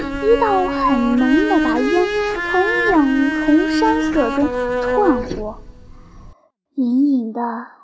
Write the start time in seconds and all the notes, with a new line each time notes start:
0.00 C#4
1.17 D#4
1.76 G#4
2.35 F4
2.95 D#4
4.15 C#4
4.40 B3